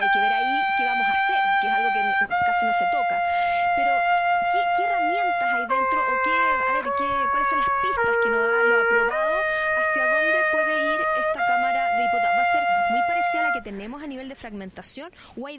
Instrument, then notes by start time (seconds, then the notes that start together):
trumpet
0.00 G5
2.30 F5
5.69 C5
6.83 C#5
7.97 A#4
9.10 D#5
11.37 F5